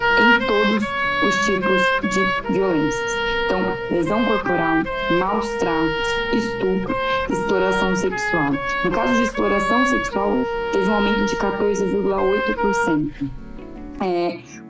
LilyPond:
\new Staff \with { instrumentName = "oboe" } { \time 4/4 \tempo 4 = 148 ais'4 c''4 cis''2 | c''4 cis''4 ais'2~ | ais'2 c''4 g'4 | c''4 ais'2.~ |
ais'4 c''4 ais'2 | gis'4 cis''4 c''4 cis''4~ | cis''4 ais'2.~ | ais'2 c''4 ais'4 | }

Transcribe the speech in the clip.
em todos os tipos de violências. Então, lesão corporal, maus tratos, estupro, exploração sexual. No caso de exploração sexual, teve um aumento de 14,8%. É,